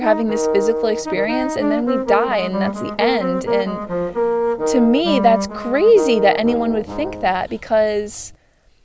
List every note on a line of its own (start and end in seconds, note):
0.00 0.23 D#4
0.26 1.04 D#3
1.04 1.14 D#4
1.14 1.25 D#3
1.27 1.59 D#4
1.59 1.82 D4
1.86 2.05 C4
2.05 2.27 A#3
2.27 2.50 G#3
2.51 2.73 G3
2.73 2.96 G#3
2.98 3.19 A#3
3.19 3.42 C4
3.46 3.64 A#3
3.64 3.87 G#3
3.88 4.11 F3
4.13 4.57 A#3
4.57 5.03 D#3
5.03 5.48 G3
5.48 5.93 G#3
5.93 6.39 D#3
6.41 6.86 D#2
6.86 7.31 G#2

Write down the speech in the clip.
having this physical experience and then we die and that's the end. And to me, that's crazy that anyone would think that because